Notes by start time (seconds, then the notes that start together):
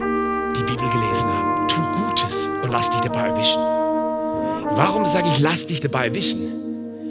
0.00 G4
0.77 F4
2.30 G4
2.71 F4
3.08 D#4
4.64 D4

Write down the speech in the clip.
die Bibel gelesen haben? Tu Gutes und lass dich dabei erwischen. Warum sage ich, lass dich dabei erwischen?